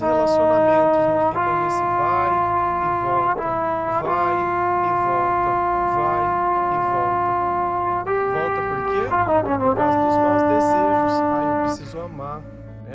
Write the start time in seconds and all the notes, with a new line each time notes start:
0.00 D#4
1.34 F4
3.37 E4
4.05 F4
8.06 G4
9.10 F4
9.26 D#4
9.44 C#4
9.59 C4
9.77 D4